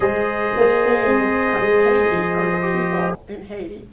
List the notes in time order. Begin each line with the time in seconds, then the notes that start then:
0.00 G#3 G#4 C5 D#5
0.56 A#3
1.05 C4
1.60 G#3
2.10 F3
2.61 G4